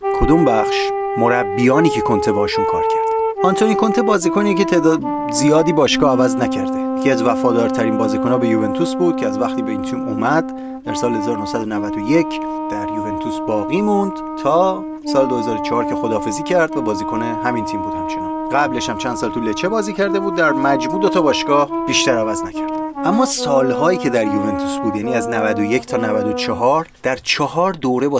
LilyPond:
\new Staff \with { instrumentName = "saxophone" } { \time 4/4 \tempo 4 = 72 g'2 gis'4 a'4 | g'4 e'4 d'4 c'4~ | c'1~ | c'4 d'4 dis'2~ |
dis'2 d'2 | dis'1 | e'8 dis'4. e'4 dis'8 cis'8 | b4 cis'4 ais4 b4 | }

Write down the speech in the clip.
کدوم بخش؟ مربیانی که کنته باشون کار کرده. آنتونی کنته بازیکنی که تعداد زیادی باشگاه عوض نکرده. یکی از وفادارترین بازیکنها به یوونتوس بود که از وقتی به این تیم اومد در سال 1991 در یوونتوس باقی موند تا سال 2004 که خدافزی کرد و بازیکن همین تیم بود همچنان. قبلش هم چند سال تو لچه بازی کرده بود در مجموع دو تا باشگاه بیشتر عوض نکرد. اما سالهایی که در یوونتوس بود یعنی از 91 تا 94 در چهار دوره با